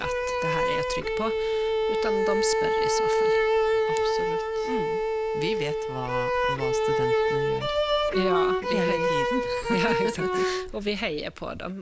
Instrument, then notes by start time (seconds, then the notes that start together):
violin
0.00 B4
1.03 A4
6.07 B4
6.59 A4
7.60 D5
8.13 F#4
8.63 B4
9.62 A#4
10.17 F#4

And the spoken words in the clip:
at det her er jeg trygg på. Utan de spør i så fall. Absolutt. Mm. Vi vet hva, hva studentene gjør Ja, vi hele heier- tiden. Ja, exakt. Og vi heier på dem